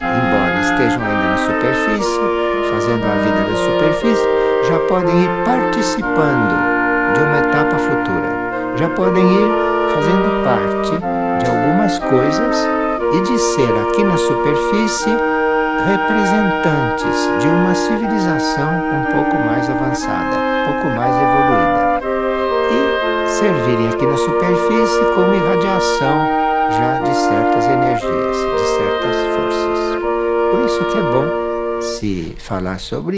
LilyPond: <<
  \new Staff \with { instrumentName = "flute" } { \time 4/4 \tempo 4 = 60 f''4 dis''4 d''4 dis''8 d''8 | c''2 ais'2~ | ais'8 c''8 d''4 dis''4 f''4 | dis''4 d''2 g''4~ |
g''4 gis''4 g''2 | gis''4 g''8 f''8 dis''2 | d''2 g''4 f''4 | dis''2 d''2 | }
  \new Staff \with { instrumentName = "oboe" } { \time 4/4 gis'4 g'8 a'8 ais'2~ | ais'4 a'4 f'2~ | f'4 ais'2 a'4 | g'8 a'8 ais'2.~ |
ais'1 | c''4 d''4 c''2 | ais'1 | c''2 ais'2 | }
  \new Staff \with { instrumentName = "clarinet" } { \time 4/4 c'8 d'8 dis'4 f'4 dis'8 f'8 | g'4 f'8 dis'8 d'2~ | d'8 dis'8 f'4 g'4 c'8 d'8 | dis'4 f'2 dis'4~ |
dis'4 f'4 dis'2~ | dis'4 d'4 g'4 f'4~ | f'2 dis'4 f'4 | g'4 f'2. | }
  \new Staff \with { instrumentName = "bassoon" } { \time 4/4 f4 c'4 ais8 gis8 g8 f8 | dis4 f4 ais,2~ | ais,4 ais8 a8 g4 f4 | c'4 ais2 dis4 |
dis'4 d'4 dis'4 d'4 | c'4 b4 c'8 ais8 a4 | ais2 dis'4 d'4 | c'8 ais8 a4 ais2 | }
>>